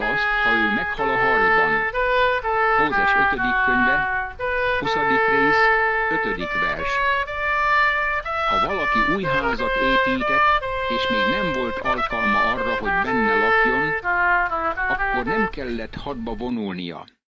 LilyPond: \new Staff \with { instrumentName = "oboe" } { \time 4/4 \tempo 4 = 124 gis'2 a'2 | b'4 a'4 g'4 fis'4~ | fis'4 b'4 a'2~ | a'4~ a'16 d''8. cis''4 d''4~ |
d''4 e''4 d''4 c''8 ais'16 c''16~ | c''4 d''4 c''2~ | c''8 d''16 e''16 d''4 c''8 g'8 a'4~ | a'4 f'4 e'8 fis'8 g'8 a'8 | }